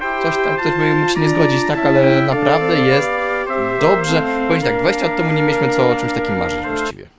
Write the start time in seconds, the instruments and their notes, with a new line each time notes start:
0.00 bassoon E4, viola G4, trumpet C5 G5
0.57 bassoon F4, viola F4, trumpet A5
1.14 bassoon D4, trumpet D5 A#5
1.73 bassoon C#4, viola E4, trumpet E5 A5
2.01 trumpet G5
2.30 bassoon D4, viola A4, trumpet D5 F5
2.59 bassoon C4
2.88 bassoon B3, viola G4
3.46 bassoon C4, trumpet C5 E5
3.78 bassoon A#3
4.02 bassoon A3, viola C4, trumpet F5
4.60 bassoon A#3, viola D4, trumpet A#4
6.62 bassoon A3, trumpet C5